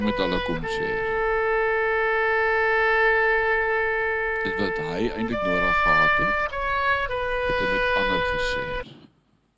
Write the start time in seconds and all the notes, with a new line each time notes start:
0.00 B4
0.62 A4
5.31 D5
6.51 C#5
7.09 B4